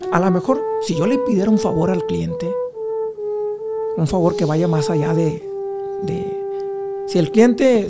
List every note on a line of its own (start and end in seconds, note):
0.01 0.45 F#4
0.45 0.90 A4
0.90 1.35 B4
1.35 2.25 A4
2.27 2.72 B4
2.73 3.14 A4
3.14 3.57 G#4
3.57 4.02 A4
4.06 4.51 G#4
4.51 5.39 A4
5.39 7.65 G4